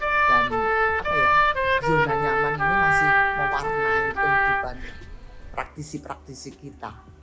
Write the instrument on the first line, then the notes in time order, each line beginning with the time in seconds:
oboe
0.00 D5
0.50 A4
1.04 D5
1.55 C5
1.82 A#4
2.07 A4
2.58 G4
3.62 A4
4.15 G4